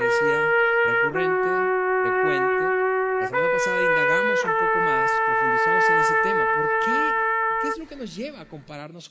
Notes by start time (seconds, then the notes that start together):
0.00 A#4
1.14 F#4
3.32 B4
4.46 A4